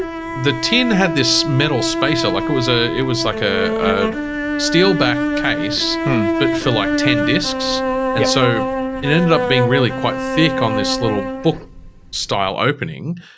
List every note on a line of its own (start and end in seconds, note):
0.00 3.29 E4
3.31 4.12 A3
4.12 5.77 D4
5.79 6.61 E4
6.62 7.43 D4
7.43 9.03 C4
9.03 9.85 B3
9.89 11.53 C4